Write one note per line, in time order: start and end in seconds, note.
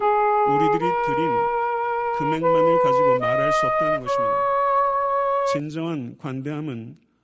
0.00 0.79 G#4
0.79 2.39 A#4
2.40 3.19 B4
3.19 3.99 D#5
4.04 5.60 C#5